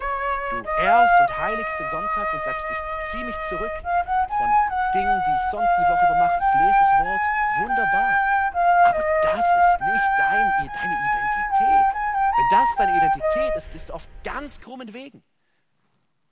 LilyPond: \new Staff \with { instrumentName = "flute" } { \time 4/4 \tempo 4 = 141 cis''4. dis''8 f''4 dis''4~ | dis''1~ | dis''4 f''8 fis''8 gis''4 fis''4~ | fis''4 f''2 g''4~ |
g''8 gis''4. g''2 | f''4 dis''4 f''4 g''4~ | g''4 gis''2 g''4 | gis''8 g''8 ais''4 g''4 dis''4 | }